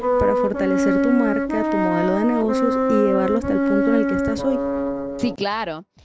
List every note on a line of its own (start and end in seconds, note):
0.00 0.48 B3
0.53 1.48 C#4
1.48 2.45 D#4
2.46 3.40 C4
3.40 4.36 C#4
4.36 5.33 C#3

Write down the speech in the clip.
para fortalecer tu marca, tu modelo de negocios y llevarlo hasta el punto en el que estás hoy? Sí, claro.